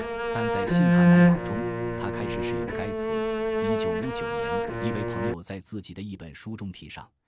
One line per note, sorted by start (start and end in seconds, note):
0.00 0.67 A#3
0.69 1.35 F3
1.35 2.68 A#2
2.70 4.03 A3
4.03 4.68 A#3
4.68 5.34 A#2